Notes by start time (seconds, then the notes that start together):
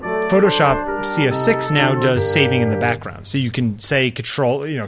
0.00 F#3 A3 A4 D5
0.43 D4 C5
0.84 G3 G4 A#4
1.28 C3 D#4 A4
1.72 D3 D4 F#4
1.92 C4
2.12 G2 A#3 D4 G4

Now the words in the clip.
Photoshop CS6 now does saving in the background, so you can say Control, you know,